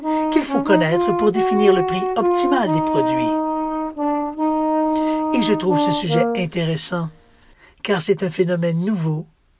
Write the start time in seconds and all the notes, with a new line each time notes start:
0.00 D#4
0.45 C#4
0.64 D#4
0.87 F4
1.30 F#4
2.17 F4
2.61 D#4
3.93 D4
4.34 D#4
5.65 D4
6.04 A#3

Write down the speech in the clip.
qu'il faut connaître pour définir le prix optimal des produits. Et je trouve ce sujet intéressant, car c'est un phénomène nouveau